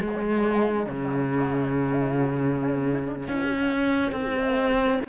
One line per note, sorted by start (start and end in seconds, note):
0.00 0.85 G#3
0.85 3.28 C#3
3.28 4.11 C#4
4.11 5.00 C4